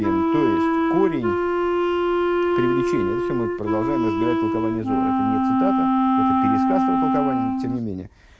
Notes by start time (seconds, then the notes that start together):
0.00 E4
1.20 F4
3.63 E4
4.81 C4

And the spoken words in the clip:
То есть, корень привлечения. Это все мы продолжаем разбирать толкование Зор. Это не цитата, это пересказ этого толкования, но тем не менее.